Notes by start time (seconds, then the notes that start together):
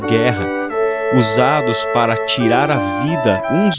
0.00 D4 F#4 A4 F#5
0.35 G4 B4
0.69 A3 A4 C#5 E5
2.37 E4 G4 G5
2.71 D4 F4 D5
3.06 C#4 E4 E5 A5
3.43 G5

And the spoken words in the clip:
guerra, usados para tirar a vida uns